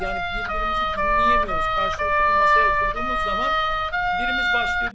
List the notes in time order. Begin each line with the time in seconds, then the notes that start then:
0.00 F5
0.48 D#5
0.96 D5
1.47 D#5
1.97 D5
2.95 D#5
3.91 F5